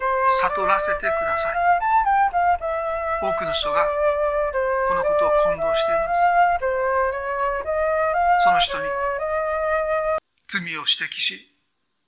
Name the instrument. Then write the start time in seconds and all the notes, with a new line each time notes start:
flute
0.00 C5
0.48 D5
1.03 E5
1.53 F5
1.80 A5
2.04 G5
2.32 F5
2.60 E5
3.62 D5
4.52 C5
5.03 D5
5.57 E5
6.06 F5
6.60 C5
7.11 C#5
7.64 D#5
8.13 F5
8.68 C#5
9.18 D#5